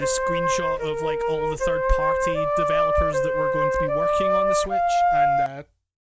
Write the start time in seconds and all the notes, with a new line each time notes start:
0.00 C5
0.78 A#4
1.59 C5
2.34 D5
3.12 C5
3.87 D5
4.68 F5